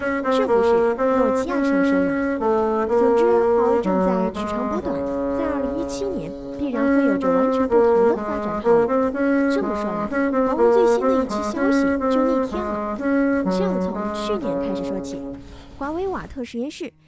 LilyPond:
\new Staff \with { instrumentName = "bassoon" } { \time 4/4 \tempo 4 = 125 cis'8 c'8 ais4 c'4 cis'4~ | cis'4 a4 ais2 | fis4 gis4 cis2~ | cis2 cis'4 c'4 |
ais4 gis4 ais8 c'8 cis'4 | gis4 cis'8 c'8 ais4 c'8 gis8 | cis'4 c'4 gis4 cis'4 | fis4 gis4 cis2 | }